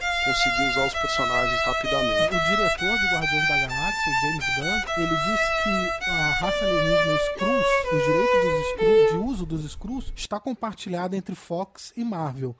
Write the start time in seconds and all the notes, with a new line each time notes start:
0.00 F5
0.93 E5
1.83 D#5
2.31 E5
2.78 F#5
3.21 G5
3.69 A5
4.40 G5
4.61 F#5
4.87 E5
6.00 F#5
6.43 D5
7.38 C#5
7.84 B4
8.77 A4